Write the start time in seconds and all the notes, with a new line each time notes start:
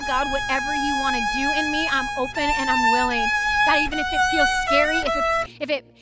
0.00 G#5
2.34 A5
3.10 G#5
3.91 F#5
4.66 E5
4.84 F#5
5.05 E5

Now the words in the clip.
God, whatever you want to do in me, I'm open and I'm willing. God, even if it feels scary, if it if it